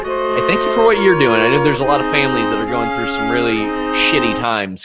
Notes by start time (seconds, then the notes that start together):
0.00 A3 F#4 D#5
0.06 C5
0.90 A#3 F4 A#4 C#5
1.79 C4 D#4 G#4 D#5
2.65 C#4 F5
3.56 C4 D#4 D#5